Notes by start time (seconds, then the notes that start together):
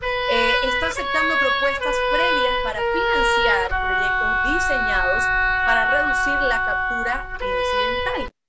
0.02 B4
0.95 C#5
1.80 B4
2.77 A#4
3.69 F#4
7.40 B4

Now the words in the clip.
eh, está aceptando propuestas previas para financiar proyectos diseñados para reducir la captura incidental.